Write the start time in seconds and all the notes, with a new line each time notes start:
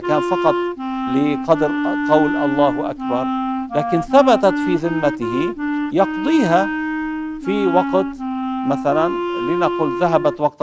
0.01 F4
0.75 C4
1.50 D4
2.96 C4
3.68 A#3
4.06 C4
4.43 D4
4.80 D#4
5.18 F4
5.55 D4
5.95 D#4
7.40 C#4
8.15 C4
8.88 F4